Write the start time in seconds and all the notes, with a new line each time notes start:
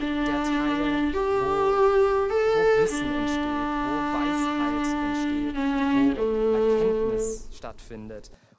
0.00 D4
1.13 G4
2.30 A4
2.90 D4
5.54 C#4
6.16 A3